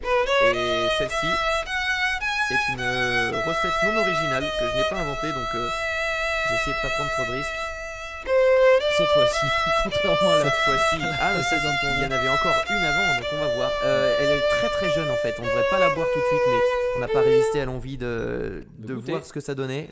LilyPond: \new Staff \with { instrumentName = "violin" } { \time 4/4 \tempo 4 = 109 b'8 cis''8 dis''4 e''4 fis''4 | gis''4 fis''4 e''2 | dis''4 e''2.~ | e''2. c''4 |
d''4 e''4 d''4 e''4 | f''2 e''4 f''4 | d''1 | cis''4 b'2 a'4 | }